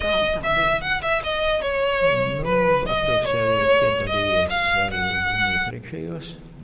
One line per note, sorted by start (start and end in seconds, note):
0.00 0.40 D#5
0.43 0.81 E5
0.81 1.01 F#5
1.02 1.22 E5
1.23 1.61 D#5
1.61 2.43 C#5
2.44 2.85 B4
2.86 3.25 D#5
3.25 4.06 C#5
4.06 4.47 D#5
4.49 4.90 F5
4.90 5.71 F#5